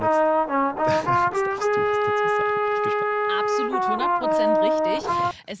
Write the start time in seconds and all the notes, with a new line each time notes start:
0.00 D#4
0.47 C#4
0.77 D#4
1.05 F4
1.32 G4
1.60 G#4
3.71 F#4
3.99 F4
4.21 D#4
5.07 F4